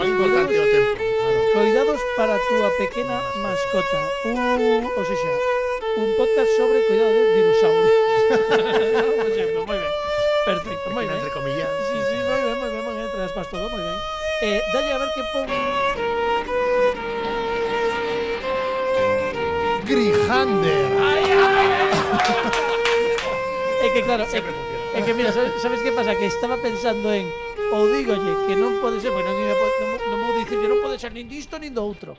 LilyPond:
\new Staff \with { instrumentName = "violin" } { \time 4/4 \tempo 4 = 62 fis'8 gis'8 a'4 b'4 cis''4~ | cis''8 b'16 a'16 b'4 a'2~ | a'2 d''4 cis''4~ | cis''2 dis''2 |
cis''8 ais'8 b'8 ais'4. c''4 | ais'8 gis'8 g'2 ais'4 | c''4 ais'2.~ | ais'8 gis'8 g'4 c''4 ais'8 gis'8 | }